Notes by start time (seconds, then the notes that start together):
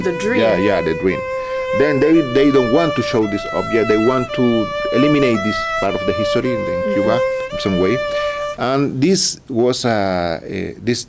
0.00 B4
1.08 C5
2.13 D5
3.21 E5
4.29 D5
5.34 E5
5.88 D5
6.43 C5
7.50 D5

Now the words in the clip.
the dream. Yeah, yeah, the dream then they, they don't want to show this object. They want to eliminate this part of the history in, in mm-hmm. Cuba in some way. And this was uh, uh, this.